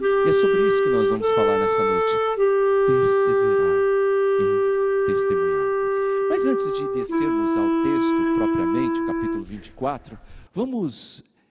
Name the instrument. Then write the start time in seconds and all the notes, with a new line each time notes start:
clarinet
0.00 G4
1.19 A4
2.36 G4
7.09 E4